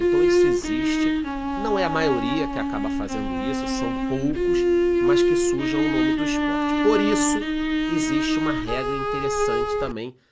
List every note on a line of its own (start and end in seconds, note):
0.00 0.60 F4
0.63 1.24 D#4
1.24 3.08 C#4
3.08 4.31 C4
4.35 5.58 F4
5.58 6.17 D#4
6.17 7.41 D4
7.41 8.64 D#4
8.67 9.91 G#4